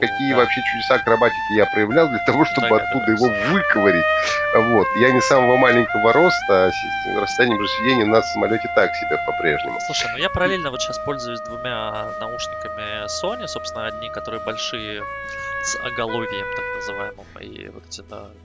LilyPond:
\new Staff \with { instrumentName = "trumpet" } { \time 4/4 \tempo 4 = 112 g''2 a''4 g''8 f''8~ | f''2 dis''8 d''8 dis''4 | d''4 c''4 dis''4 f''4 | g''2 c''4 f''4~ |
f''2. cis''4 | dis''1~ | dis''1 | cis''2 b'2 | }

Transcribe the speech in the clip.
какие да. вообще чудеса акробатики я проявлял для того, чтобы оттуда его выковырить. Вот. Я не самого маленького роста, а расстояние между нас в самолете так себе по-прежнему. Слушай, ну я параллельно вот сейчас пользуюсь двумя наушниками Sony, собственно, одни, которые большие с оголовьем, так называемым, и вот эти, да,